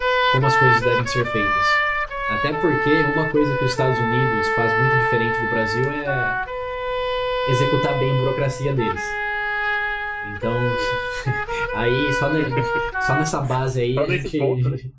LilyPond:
\new Staff \with { instrumentName = "oboe" } { \time 4/4 \tempo 4 = 144 b'4 a'4 b'8 cis''8 d''4~ | d''4 cis''4 a'2 | b'4 a'2.~ | a'2~ a'8 fis'4 b'8~ |
b'1~ | b'4 a'8 gis'2~ gis'8~ | gis'4 b'2 gis'8 ais'8 | b'2 ais'4 fis'4 | }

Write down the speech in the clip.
como as coisas devem ser feitas. Até porque uma coisa que os Estados Unidos faz muito diferente do Brasil é executar bem a burocracia deles. Então, aí só, ne, só nessa base aí a, gente, ponto, né?